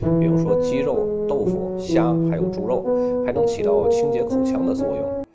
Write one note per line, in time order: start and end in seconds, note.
0.02 0.46 E3
0.46 0.93 B3
0.93 1.40 G#3
1.44 1.88 F#3
1.88 2.36 E3
2.39 2.84 F#3
2.84 3.32 B3
3.35 3.57 A#3
3.57 3.81 G#3
3.82 4.29 A#3
4.29 4.77 C4
4.78 5.24 C#4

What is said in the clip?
比如说鸡肉、豆腐、虾，还有猪肉，还能起到清洁口腔的作用。